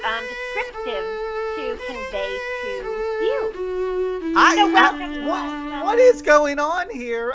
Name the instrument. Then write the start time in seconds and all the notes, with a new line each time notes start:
viola
0.00 B4
0.73 A4
1.79 B4
1.94 C5
2.12 B4
2.82 A4
3.54 F#4
4.21 E4
4.89 D4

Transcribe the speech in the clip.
um, descriptives to convey to you. I, So I- welcome to what, us. Welcome. what is going on here?